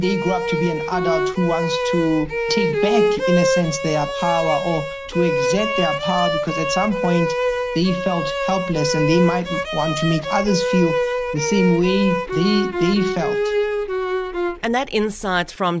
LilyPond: \new Staff \with { instrumentName = "violin" } { \time 4/4 \tempo 4 = 132 ais'2 fis'4 b'4~ | b'4 ais'4 gis'4 c''4 | cis''2.~ cis''16 b'8.~ | b'16 cis''4 d''4 cis''4 b'8.~ |
b'4~ b'16 cis''2 b'8.~ | b'8. cis''8 dis''4~ dis''16 cis''8 b'4~ | b'4 ais'4 b'4 fis'4 | f'8 fis'8 gis'4. fis'4 f'8 | }